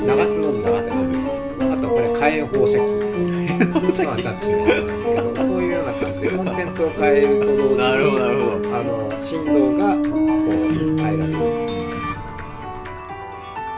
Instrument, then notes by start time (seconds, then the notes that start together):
tuba
0.00 G#3
0.63 A#3
0.92 C4
1.23 C#4
1.58 C4
1.87 A#3
2.51 G#3
3.14 F3
3.80 F#3
4.40 G#3
5.03 A#3
5.37 C4
5.68 C#4
6.28 F#3
6.96 G#3
8.82 C#4
9.47 D4
10.11 D#4
10.76 D#3
11.37 A#3